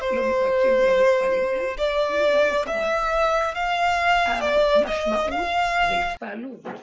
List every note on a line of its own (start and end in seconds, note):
0.00 1.76 C5
1.77 2.66 D5
2.67 3.54 E5
3.54 4.40 F5
4.40 4.84 D5
4.87 5.31 D#5
5.31 6.17 F5